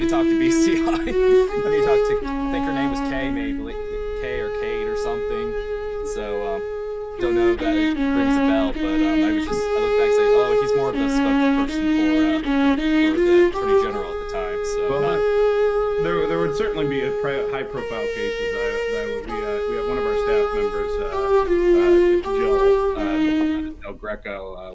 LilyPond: \new Staff \with { instrumentName = "viola" } { \time 4/4 \tempo 4 = 81 e'4. fis'8 gis'4 cis'4~ | cis'4 gis'2.~ | gis'4.~ gis'16 f'8 dis'8 cis'4 dis'16~ | dis'8. gis'2 cis'4 dis'16~ |
dis'8. cis'8 dis'8 f'8 g'8 gis'4~ gis'16~ | gis'1 | ais'2 gis'2~ | gis'8 g'8 f'4 g'4 dis'4 | }